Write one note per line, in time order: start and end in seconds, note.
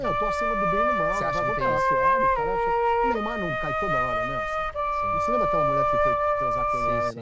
0.03 1.60 D5
1.60 2.35 C5
2.35 3.14 A#4
3.14 4.72 D#5
4.74 7.11 D5